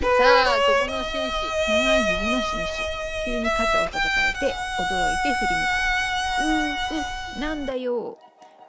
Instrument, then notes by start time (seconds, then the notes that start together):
violin
0.02 B4
0.45 C#5
0.88 D#5
3.43 E5
3.92 G5
4.34 F#5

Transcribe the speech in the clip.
さあそこの紳士。長いひげの紳士。急に肩を叩かれて驚いて振り向く。うーふなんだよ。